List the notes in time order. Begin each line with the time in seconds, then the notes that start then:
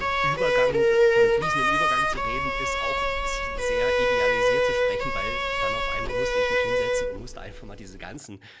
0.00 C#5
0.36 B4
0.73 A#4
1.41 D#5
2.16 C#5
3.58 B4
4.99 C#5
6.08 B4